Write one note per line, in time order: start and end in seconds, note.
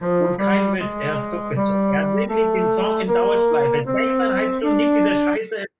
0.00 0.37 F3
0.37 0.76 G3
0.78 1.55 G#3
1.55 2.28 G3
2.28 3.05 A3
3.06 3.83 A#3
3.85 4.62 C4
4.62 5.37 D4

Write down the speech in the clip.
Und kein Witz, er hat es durchgezogen. Er hat wirklich den Song in Dauerschleife. Sechseinhalb Stunden lief dieser Scheiße